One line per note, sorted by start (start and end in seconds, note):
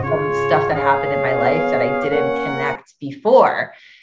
0.00 0.68 C#3
0.00 0.73 F4
0.00 0.74 G#4
0.00 0.70 C#5
0.72 1.39 C#4
0.72 2.08 G#4
0.72 2.44 C#5
0.72 2.11 F5
1.39 2.08 B3
2.08 2.75 A#3
2.08 2.75 C#4
2.08 2.75 F#5
2.44 2.75 A#4